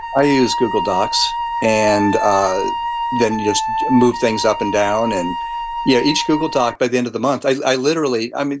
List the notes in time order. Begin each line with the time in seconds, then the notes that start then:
0.00 A#5
1.63 A5
2.45 A#5
3.28 A5
4.11 A#5